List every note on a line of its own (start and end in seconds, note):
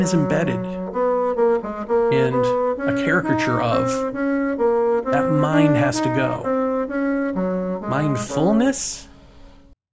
0.00 0.92 F#3
0.92 1.35 B3
1.35 1.58 A#3
1.62 1.85 G#3
1.87 2.30 A#3
2.30 2.75 B3
2.77 3.22 C#4
3.22 3.68 D#4
3.70 4.12 C4
4.12 4.57 C#4
4.57 5.03 A#3
5.04 5.49 C4
5.50 5.93 D4
5.93 6.39 D#4
6.43 6.88 C4
6.88 7.34 C#4
7.34 7.80 F#3
7.80 8.26 G#3
8.28 8.73 C#3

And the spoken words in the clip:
is embedded and a caricature of, that mind has to go. Mindfulness?